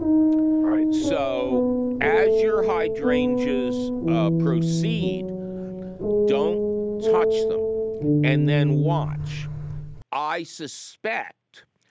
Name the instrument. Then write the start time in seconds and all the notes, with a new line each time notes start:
tuba
0.00 D#4
1.03 C#4
1.50 B3
2.01 A3
3.02 B3
4.01 E3
5.00 F#3
6.01 G#3
7.01 A3
8.00 D3